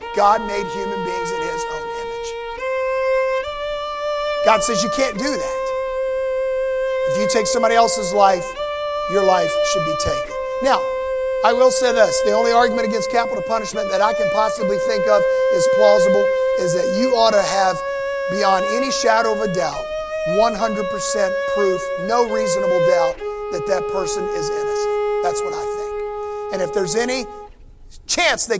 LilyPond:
\new Staff \with { instrumentName = "violin" } { \time 4/4 \tempo 4 = 70 ais'2. c''4 | d''2 c''2~ | c''2 d''2 | c''1 |
d''4 c''2. | cis''2. dis''4 | cis''2 c''4 gis'4~ | gis'1 | }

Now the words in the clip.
God made human beings in his own image. God says you can't do that. If you take somebody else's life, your life should be taken. Now, I will say this the only argument against capital punishment that I can possibly think of is plausible is that you ought to have, beyond any shadow of a doubt, 100% proof, no reasonable doubt that that person is innocent. That's what I think. And if there's any chance they